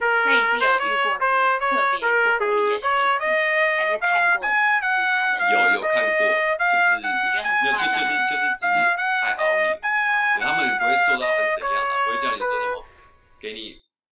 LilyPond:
\new Staff \with { instrumentName = "trumpet" } { \time 4/4 \tempo 4 = 150 ais'4. c''8 cis''4 c''4 | cis''4 ais'4 gis'4 cis''4 | dis''2 f''4 gis''4 | fis''4. f''4 dis''4.~ |
dis''8 f''4 fis''4 gis''4 fis''8~ | fis''4. f''4 fis''4 dis''8~ | dis''8 gis''4. fis''4 f''4 | dis''4 cis''2 b'4 | }